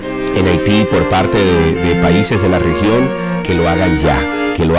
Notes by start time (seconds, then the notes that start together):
0.00 C3 D#4 G4 C5
0.58 C4
0.87 A#3 D4
1.14 A3 C4 F4
1.43 G3 G4
1.72 F3 A4 F5
2.25 A#3 F4
2.31 C#5
2.58 G#3
2.86 F#3 A#4
3.15 F3
3.44 D#3 D#4 F#5
4.01 A#3 D4 F5
4.30 G#4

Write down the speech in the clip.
en Haití por parte de, países de la región, que lo hagan ya que lo